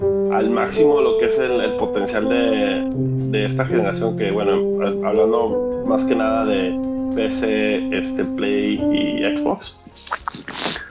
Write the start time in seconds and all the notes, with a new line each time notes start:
0.00 G3
0.75 A3
1.46 B3
2.22 C4
2.94 C3
3.68 F3
4.40 G3
5.11 A3
5.49 B3
5.83 C4
8.78 D4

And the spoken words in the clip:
al máximo lo que es el, potencial de, de esta generación que, bueno, hablando más que nada de PC, este, Play y Xbox.